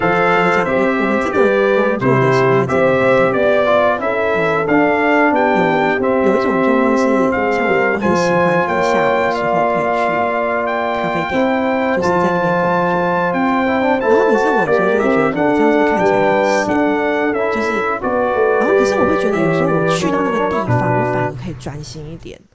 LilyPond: <<
  \new Staff \with { instrumentName = "trumpet" } { \time 4/4 \tempo 4 = 90 f''4 e''4 d''4 c''4 | e''4 d''4 e''4 f''4 | g''4 e''2 f''4 | gis''4 g''4 f''2 |
g''2 a''2 | g''4 a''4 d''8 e''8 fis''4 | g''4 fis''4 e''4 d''4~ | d''4 e''8 d''8 cis''4 b'4 | }
  \new Staff \with { instrumentName = "horn" } { \time 4/4 c''2 b'4 g'4 | c''4 d''4 a'2 | g'2. gis'8 ais'8 | c''4 cis''4 d''2~ |
d''4 c''2.~ | c''2 ais'4 a'4 | b'4 a'2 b'4~ | b'4 cis''8 b'8 ais'4 fis'4 | }
  \new Staff \with { instrumentName = "trombone" } { \time 4/4 a'4 g'2 e'4 | g'4. f'8 e'4 d'4~ | d'4 c'2. | f'1~ |
f'4 e'4 f'2~ | f'8 e'16 d'16 e'8 fis'8 g'4 d'4~ | d'2 e'4 fis'4 | g'2 cis'8 d'16 e'16 d'4 | }
  \new Staff \with { instrumentName = "tuba" } { \time 4/4 f4 c'4 g4 c4 | c'4 b4 cis'4 d'4 | b4 c'2 gis8 g8 | f4 ais2.~ |
ais4 c'4 f2 | c'4 a4 ais8 c'8 d'4 | g4 d'4 cis'4 b8 a8 | g8 fis8 e4 fis4 b,4 | }
>>